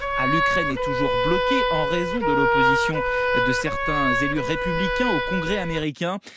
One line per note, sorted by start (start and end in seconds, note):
0.00 0.72 C#5
0.75 2.20 B4
2.20 2.92 A#4
2.93 3.64 B4
3.64 4.35 C#5
4.35 5.80 B4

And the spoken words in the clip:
à l'Ukraine est toujours bloquée en raison de l'opposition de certains élus républicains au Congrès américain.